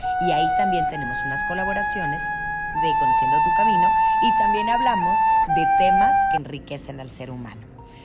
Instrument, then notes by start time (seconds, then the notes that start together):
flute
0.00 F#5
0.92 G#5
2.74 A5
4.56 A#5
5.00 A5
5.47 G5